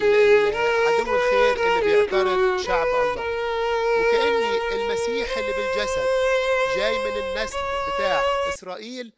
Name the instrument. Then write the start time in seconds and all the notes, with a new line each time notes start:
violin
0.00 G#4
0.52 A#4
1.05 B4
1.56 A#4
1.81 G#4
2.10 F#4
2.65 B4
3.16 A#4
5.27 C5
7.51 C#5